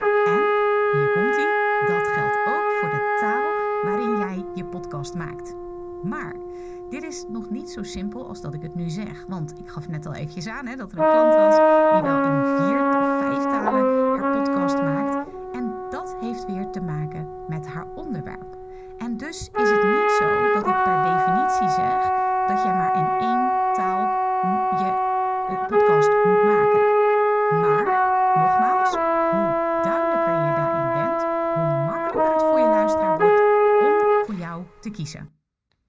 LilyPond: \new Staff \with { instrumentName = "trombone" } { \time 4/4 \tempo 4 = 56 gis'1 | f'1~ | f'2~ f'16 dis'4 cis'8.~ | cis'8. c'8 cis'4 fis'4.~ fis'16~ |
fis'2~ fis'16 gis'4 fis'8.~ | fis'1 | gis'2 fis'4 e'4~ | e'2 dis'4 gis'4 | }